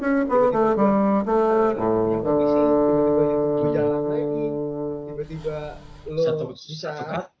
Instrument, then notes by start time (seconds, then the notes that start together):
bassoon
0.00 C#4
0.29 B3
0.51 A3
0.76 G3
1.25 A3
1.76 A2
2.23 D3